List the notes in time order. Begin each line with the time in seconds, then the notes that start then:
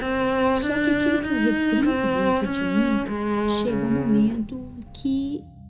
0.00 C4
0.61 D4
1.23 D#4
1.84 C4
2.44 C#4
3.08 G#3
3.67 C#3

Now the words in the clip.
Só que aquilo que eu reprimo dentro de mim chega um momento que,